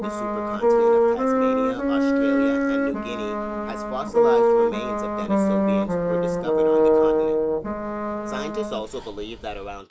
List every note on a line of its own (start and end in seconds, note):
0.00 0.59 G#3
0.60 1.16 A#3
1.16 1.74 C4
1.76 2.93 C#4
2.93 4.10 G#3
4.13 4.70 A#3
4.70 5.27 G#3
5.27 5.86 G3
5.87 6.43 F3
6.43 7.60 D#3
7.63 8.81 G#3